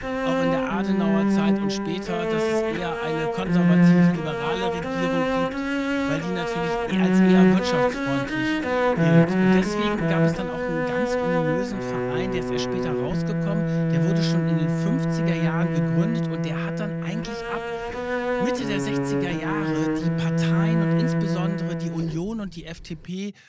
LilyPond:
\new Staff \with { instrumentName = "cello" } { \time 4/4 \tempo 4 = 87 c'4 g2 a4 | ais4 f4 ais4 c'4 | cis'4 ais4 fis4 b8 cis'8 | dis'8 b8 e8 fis8 gis8 e8 b4~ |
b4 b,2 e4~ | e1~ | e4 ais4 b4 cis4 | dis4 e2. | }